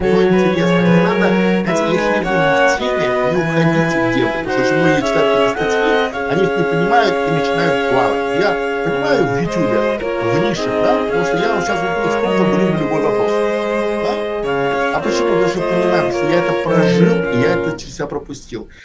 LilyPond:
<<
  \new Staff \with { instrumentName = "clarinet" } { \time 4/4 \tempo 4 = 108 cis''2. e''8 gis''8 | fis''4 dis''4 gis''2 | fis''4 e''4 fis''4 f''4~ | f''1~ |
f''4 dis''4 cis''4 dis''4 | f''2 dis''2~ | dis''2 f''4 cis''4 | dis''4 cis''4 c''8 ais'4. | }
  \new Staff \with { instrumentName = "violin" } { \time 4/4 a'8 b'8 cis''8 b'8 ais'4 b'4 | cis''4 b'2. | c''4 cis''4 dis''4 cis''4~ | cis''1~ |
cis''4 c''4 ais'4 gis'4~ | gis'4 cis''2 c''4~ | c''2 cis''4 f'4 | c''4 ais'4 a'4 f'4 | }
  \new Staff \with { instrumentName = "horn" } { \time 4/4 fis'4 gis'4. fis'8 e'8 dis'8 | cis'4 fis'4 e'2 | fis'4 gis'4 a'4 gis'4~ | gis'1~ |
gis'4. fis'8 f'4 dis'4 | cis'8 f'8 ais'2 gis'4~ | gis'2. ais'4 | f'2 dis'8 cis'4. | }
  \new Staff \with { instrumentName = "cello" } { \time 4/4 fis4 f4 fis4 gis4 | ais4 b4 e4 e'4 | dis'4 cis'4 c'4 cis'4~ | cis'1 |
cis4 gis4 ais4 c'4 | cis'8 c'8 ais8 gis8 fis4 gis4~ | gis2 cis8 cis'8 c'8 ais8 | a4 ais4 f4 ais,4 | }
>>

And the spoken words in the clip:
но интересно. Не надо, знаете, если вы не в теме, не уходите в дебри, потому что очень многие читают какие-то статьи, они их не понимают и начинают плавать. Вот я понимаю в Ютубе, в нишах, да, потому что я вам сейчас вот экспромтом говорю на любой вопрос, да. А почему? Потому что понимаю, потому что я это прожил и я это через себя пропустил.